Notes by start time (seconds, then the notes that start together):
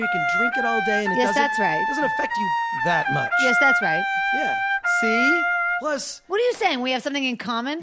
0.00 F5
0.52 G5
1.05 A5
2.29 A#5
2.79 A5
3.04 G5
3.30 F5
3.81 G5
4.83 F5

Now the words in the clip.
You can drink it all day, and it Yes, doesn't. that's right. It doesn't affect you that much. yes, that's right. Yeah. See. Plus, What are you saying? We have something in common.